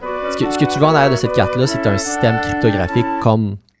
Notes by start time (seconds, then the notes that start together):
0.00 B3 F#4 B4 D5
0.21 C#4
0.39 D4 A4 F#5
0.60 B4
0.81 A#3 C#5 E5
1.22 B3 B4 D5
1.59 C#4 E4 A4
1.67 E5
2.03 D4 F#5
2.66 G5
2.84 C#4 E4 A5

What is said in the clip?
ce, que, ce que tu veux en arrière de cette carte-là, c'est un système cryptographique comme